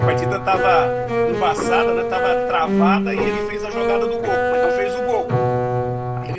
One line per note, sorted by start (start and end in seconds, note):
0.00 0.52 B2
0.56 1.08 B3
1.08 1.32 A#3
1.32 1.58 G#3
1.62 2.12 A#3
2.12 2.65 B3
2.65 3.18 G3
3.20 3.71 G#3
3.71 4.24 A#3
4.25 5.30 B3
5.30 6.35 B2